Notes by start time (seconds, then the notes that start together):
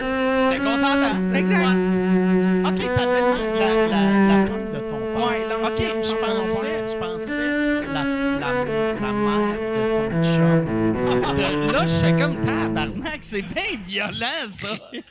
0.00 C4
0.56 C#4
1.11 F#3
2.81 B3
3.36 A3
3.90 G3
4.47 A3
7.27 D4
7.85 C#4
8.42 B3
8.66 A3
8.98 G#3
9.54 A3
10.11 E3
10.66 A2
10.93 B2
11.25 C#3
11.47 D3
11.78 E3
12.33 A2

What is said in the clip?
C'était consentant, c'est Exact. OK, ta belle-mère, la, la, la femme de ton père. Ouais, l'ancienne femme je de mon pensais, père. Je pensais la, la, la mère de ton chum. Non. De, là, je fais comme tabarnak, c'est bien violent, ça.